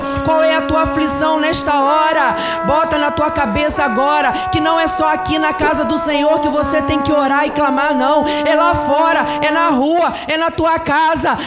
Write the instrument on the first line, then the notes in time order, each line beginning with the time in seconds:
trombone
0.00 C#4
1.85 E4
3.75 F#4
5.64 E4
6.10 D4
6.54 C#4
7.51 D4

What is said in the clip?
Qual é a tua aflição nesta hora? Bota na tua cabeça agora que não é só aqui na casa do Senhor que você tem que orar e clamar, não. É lá fora, é na rua, é na tua casa.